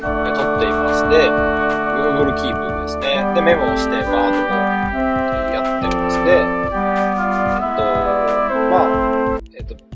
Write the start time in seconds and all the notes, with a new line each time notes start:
0.00 D3 A3 F#4 D5
3.12 G3 B3 G4
3.57 A3 C4
4.03 B3 D4
4.45 G3 B3
4.91 C4 E5
5.80 F3 A4 D5
6.70 G3 B3 G4
7.16 F4
7.59 G#3 E4 E5
8.05 D5
8.49 A3 C4 C5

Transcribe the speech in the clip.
えー取っています。で、Google Keep ですね。で、メモをして、バーっとこう、えーやってるんです。で、えっ、と、まあ、えっ、と、